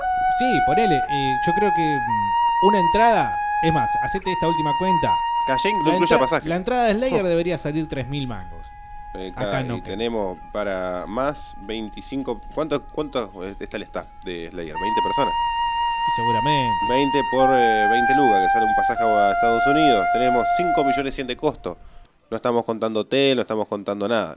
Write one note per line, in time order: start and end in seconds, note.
0.00 1.05 F#5
1.07 2.08 G#5
2.08 3.13 A#5
3.13 4.19 G#5
4.24 6.35 A#5
6.35 14.74 G#5
14.74 17.37 A#5
17.38 18.94 G5
18.94 21.05 F5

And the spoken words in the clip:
sí, ponele. eh, yo creo que mm, una entrada. Es más, hacete esta última cuenta. Calle no incluye pasaje. La entrada de Slayer debería salir 3.000 mangos. Eh, Acá no. y tenemos para más 25. ¿Cuánto, ¿Cuánto está el staff de Slayer? ¿20 personas? Y seguramente. 20 por eh, 20 lucas, que sale un pasaje a Estados Unidos. Tenemos 5 millones 100 de costo. No estamos contando hotel, no estamos contando nada.